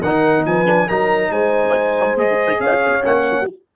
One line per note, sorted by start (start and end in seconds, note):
0.00 0.45 D#3
0.00 0.66 D#4
0.00 0.43 A#4
0.00 0.45 F#5
0.45 0.88 F3
0.45 0.87 B4
0.45 0.88 G#5
0.66 0.88 D4
0.87 1.30 F#3
0.87 2.17 D#4
0.87 1.30 A#4
0.87 1.31 A#5
1.30 2.59 G#3
1.30 2.61 C5
1.30 2.18 G#5
2.17 3.01 G#4
2.17 2.60 D#5
2.59 3.03 C#4
2.59 3.47 C#5
2.59 3.03 F5
3.01 3.47 A#3
3.01 3.44 C#4
3.01 3.47 F#5